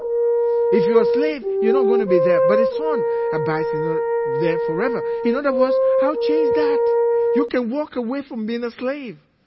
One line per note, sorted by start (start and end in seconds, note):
0.00 1.36 A#4
1.41 2.06 G4
2.06 2.71 C5
2.71 5.44 A#4
5.45 6.12 C5
6.12 7.48 A#4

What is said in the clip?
If you're a slave, you're not going to be there. But a son abides in there forever. In other words, I'll change that. You can walk away from being a slave.